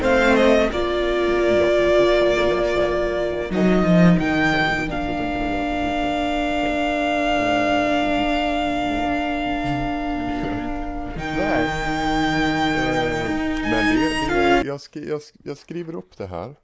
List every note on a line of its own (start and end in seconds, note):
0.00 0.70 A3
0.00 0.70 C4
0.00 0.70 C5
0.00 0.35 F5
0.35 0.70 D#5
0.70 3.49 A#3
0.70 3.49 F4
0.70 14.62 A#4
0.70 3.51 D5
3.49 3.83 F#3
3.49 4.87 D#4
3.49 4.19 D#5
3.83 4.18 F3
4.19 4.89 D#3
4.19 4.89 G5
4.87 11.16 A#3
4.87 11.15 D4
4.87 11.18 F5
11.16 13.25 D#3
11.16 14.28 D#4
11.16 13.62 G5
13.26 14.31 D#4
13.62 13.96 G#5
13.96 14.28 A#5
14.28 14.62 C#4
14.28 14.62 F4
14.28 14.62 F5